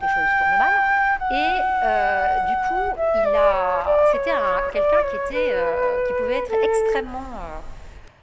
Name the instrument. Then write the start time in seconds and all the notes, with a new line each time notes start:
flute
0.00 G5
1.18 F#5
2.96 E5
3.25 D5
3.52 C#5
3.86 D5
4.12 C#5
4.74 D5
5.02 C#5
5.32 B4
6.48 A4